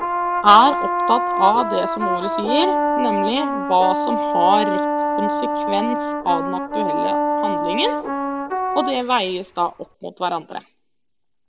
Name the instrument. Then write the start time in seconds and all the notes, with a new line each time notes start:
trombone
0.00 F4
0.45 E4
0.65 F4
1.57 E4
1.99 F4
2.21 E4
2.46 D4
3.33 C#4
3.80 D4
6.24 C#4
6.69 D4
8.05 C#4
8.50 F#4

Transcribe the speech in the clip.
er opptatt av det som ordet sier, nemlig hva som har rett konsekvens av den aktuelle handlingen. Og det veies da opp mot hverandre.